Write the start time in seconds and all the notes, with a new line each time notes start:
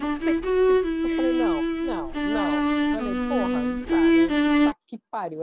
0.00 D4
0.21 E4
0.43 F#4
0.83 E4
2.14 D4
2.98 B3
3.89 E4
4.28 D4